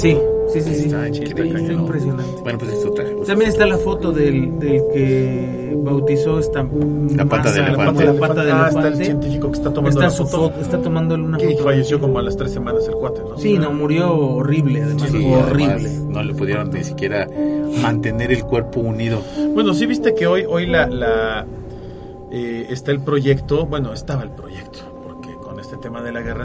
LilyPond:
\new Staff \with { instrumentName = "tuba" } { \time 4/4 \tempo 4 = 90 a4 d4 e4 fis4 | gis4 a4 e4 a8 g8 | fis8 d8 a4 d2 | a4 d'2 cis'4 |
b4 a4 g4 a4 | d1~ | d2 d'4 cis'4~ | cis'4 d'4 a4 b8 a8 | }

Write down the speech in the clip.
Sí, sí, sí, sí. Está Sí, está increíble. cañón. Está ¿no? impresionante. Bueno, pues es otra. otra También está la foto del, del que bautizó esta La pata masa, de la elefante. pata- la pata de Ah, está el elefante. científico que está tomando Está, la su foto. foto, está tomando una Que foto. falleció como a las tres semanas el cuate, ¿no? Sí, no, murió horrible, además. Sí, horrible. además, no le pudieron ni siquiera mantener el cuerpo unido. Bueno, sí viste que hoy, hoy la, la eh, está el proyecto, bueno, estaba el proyecto, porque con este tema de la guerra